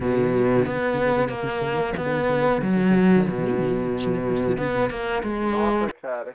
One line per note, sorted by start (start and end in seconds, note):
0.00 0.65 B2
0.65 1.28 B3
1.28 1.94 A#3
1.97 2.61 B3
2.61 3.26 F#3
3.28 4.57 B2
4.57 4.89 B3
4.89 5.22 A#3
5.22 5.88 G#3